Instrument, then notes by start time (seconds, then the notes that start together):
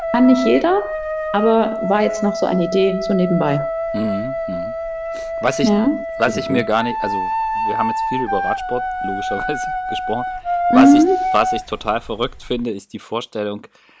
flute
0.00 E5
0.65 D#5
1.52 E5
6.74 A5
8.26 G5
8.57 F#5
10.43 F5
11.02 F#5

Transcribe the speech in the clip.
Kann nicht jeder, aber war jetzt noch so eine Idee so nebenbei. Mhm. mhm. Was ich, ja. was ich mir gar nicht, also wir haben jetzt viel über Radsport logischerweise gesprochen. Was, mhm. ich, was ich total verrückt finde, ist die Vorstellung,